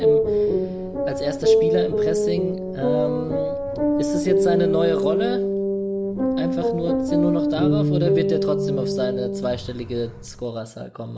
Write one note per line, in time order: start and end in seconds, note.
0.00 0.24 A3
0.24 0.47 G#3
0.49 0.93 F#3
0.93 1.41 C#4
1.42 1.89 A3
1.90 2.35 G#3
2.35 2.80 F#3
2.80 3.28 B3
3.30 3.77 C#4
3.77 4.24 D4
4.26 6.15 G3
6.18 6.61 C4
6.61 6.84 A#3
6.87 7.08 C4
7.08 7.55 D4
7.56 8.03 D3
8.03 9.45 G3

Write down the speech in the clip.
im, als erster Spieler im Pressing. Ähm, ist es jetzt seine neue Rolle? Einfach nur, sind nur noch darauf oder wird er trotzdem auf seine zweistellige Scorerzahl kommen